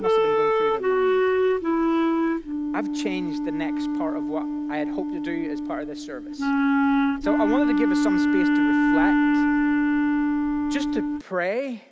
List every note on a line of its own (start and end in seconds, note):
0.00 0.80 A4
0.80 1.60 F#4
1.60 2.40 E4
2.40 6.37 D4
6.37 7.17 C#4
7.23 11.21 D4